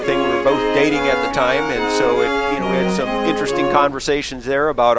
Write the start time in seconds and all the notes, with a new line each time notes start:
0.00 C#4 F4 G#4 C#5
0.44 C4 D#4 D#5
0.86 B3 C#4 F5
1.33 A#3 A#4 F#5
1.74 C4 D#4 G#4
2.15 C#4 F5
2.22 C#4
2.58 F#3 A#4 D#5
2.81 C4
2.96 A#3
3.02 G#3 C4 G#4
3.47 C#3 F4 C#5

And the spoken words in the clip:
thing. We were both dating at the time, and so it, you know, we had some interesting conversations there about